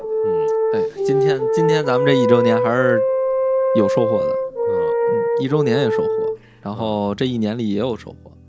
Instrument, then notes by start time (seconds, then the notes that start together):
horn
0.00 A4
0.95 G4
1.38 A4
1.83 B4
2.74 C5
4.55 A#4
5.48 A4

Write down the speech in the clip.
嗯哎，今天今天咱们这一周年还是有收获的，嗯嗯，一周年也收获，然后这一年里也有收获，